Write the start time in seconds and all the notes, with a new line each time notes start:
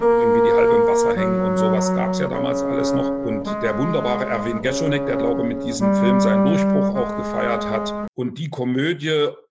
0.00 A#3
1.15 F#3
2.31 C#3
3.45 G#3
4.63 C#3
5.79 G3
6.92 G#3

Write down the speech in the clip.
irgendwie die halb im Wasser hängen und sowas gab's ja damals alles noch. Und der wunderbare Erwin Geschonek, der glaube mit diesem Film seinen Durchbruch auch gefeiert hat. Und die Komödie